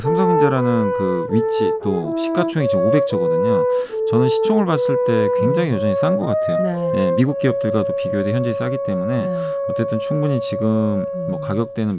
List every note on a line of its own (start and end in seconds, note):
0.03 0.54 A4
0.54 1.28 B4
1.28 1.80 A4
1.82 2.03 G#4
2.03 2.55 E4
2.57 3.09 C#5
3.09 3.87 B4
3.89 4.65 A4
4.65 5.69 B4
5.70 6.20 C#5
6.20 6.72 D#5
6.73 7.24 C5
7.25 11.91 C#5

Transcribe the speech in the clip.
삼성전자라는 그 위치 또 시가총액이 지금 500조거든요. 저는 시총을 봤을 때 굉장히 여전히 싼것 같아요. 음. 네. 예, 미국 기업들과도 비교 돼 현재 싸기 때문에 네. 어쨌든 충분히 지금 음. 뭐 가격대는